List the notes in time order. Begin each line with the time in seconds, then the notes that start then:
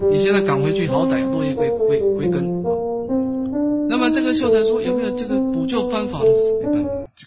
0.00 G3
0.87 C4
1.56 A#3
1.78 A3
1.99 G3
2.22 F3
2.64 A#3
3.08 C4
3.52 D4
3.96 D#4
4.43 A3
4.84 B3
5.28 C4
5.72 B3
6.19 A3
6.63 D4
6.82 C#4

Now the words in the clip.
你现在赶回去，好歹啊，落叶归归归根啊。”那么这个秀才说有没有这个补救办法呢？没办法，